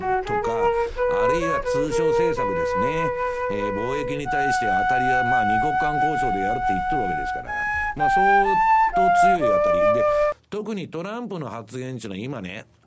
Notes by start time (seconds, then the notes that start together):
0.00 F#4
0.25 G#4
0.42 A#4
0.96 B4
1.39 C#5
1.63 B4
1.89 A#4
2.35 B4
4.22 F#5
7.46 G#5
7.99 G5
8.43 A5
8.92 F5
9.39 D5